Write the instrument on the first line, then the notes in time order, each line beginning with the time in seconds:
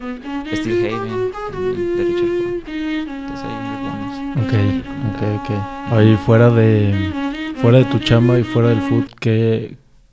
viola
0.00 B3
0.23 C#4
0.45 D#4
0.66 F4
0.90 G4
1.09 F#4
1.33 G#4
1.52 F#4
1.74 F4
2.67 D#4
3.06 C#4
4.37 C4
4.84 C#4
6.92 D#4
7.12 C#4
7.32 D#4
7.54 C4
7.79 C#4
8.00 D#4
8.20 F4
8.42 D#4
8.61 C#4